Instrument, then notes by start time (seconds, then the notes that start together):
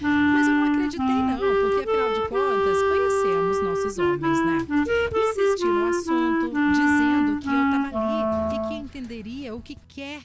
clarinet
0.00 D4
0.94 C4
1.38 G4
1.84 A4
2.31 G4
3.95 F4
4.19 E4
4.66 D4
4.86 A#4
5.11 A4
5.35 G4
5.58 F4
6.03 E4
6.51 D4
7.42 C#4
7.90 A3